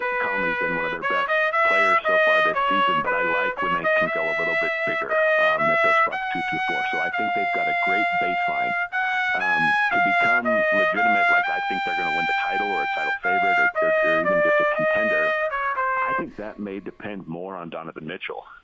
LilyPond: \new Staff \with { instrumentName = "trumpet" } { \time 4/4 \tempo 4 = 118 b'2 cis''8 dis''8 e''4 | dis''4 cis''4 b'4 cis''8 dis''8 | e''2 dis''4 e''4 | fis''2 f''2~ |
f''4. fis''4 gis''4 f''8~ | f''8 dis''4 f''4 g''4.~ | g''2 f''4 dis''4 | d''4 dis''4. cis''8 c''4 | }